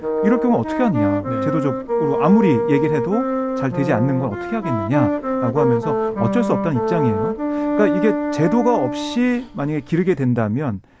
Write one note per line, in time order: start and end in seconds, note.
0.00 0.61 D#3
0.62 0.92 D#4
0.92 1.22 D4
1.22 1.84 C4
1.87 3.09 A#3
3.09 3.70 C4
3.70 4.30 F3
4.30 4.60 F4
4.61 4.90 E4
4.90 5.21 D4
5.22 5.52 C4
5.54 5.80 A#3
5.80 6.11 A3
6.14 6.73 G3
6.73 7.34 A3
7.37 9.20 D4